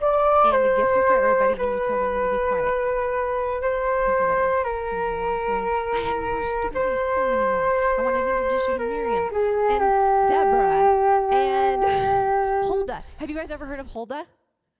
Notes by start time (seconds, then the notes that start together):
0.00 D5
0.51 C5
1.57 B4
3.61 C5
4.64 A#4
6.74 C5
8.78 A#4
9.31 G#4
9.79 G4